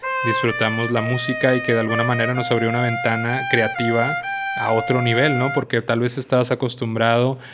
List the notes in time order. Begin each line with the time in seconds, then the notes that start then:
0.02 C5
0.46 D5
0.94 D#5
1.88 D5
2.09 D#5
2.34 F5
3.28 G5
3.75 F5
4.22 G5
4.68 F5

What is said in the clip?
disfrutamos la música y que de alguna manera nos abrió una ventana creativa a otro nivel, ¿no? Porque tal vez estabas acostumbrado